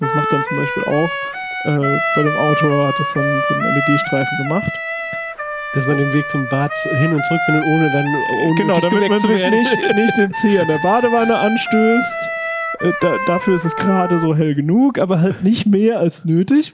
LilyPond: \new Staff \with { instrumentName = "trumpet" } { \time 4/4 \tempo 4 = 134 a'4 b'4 cis''4 fis''4 | e''4 d''4 cis''4 d''4 | e''4 fis''4 e''2 | d''2. dis''4 |
f''4 g''4 a''4 ais''4~ | ais''4 a''4 g''4 a''4~ | a''4 g''4 f''4 e''4~ | e''8 d''8 c''4 b'8 a'4. | }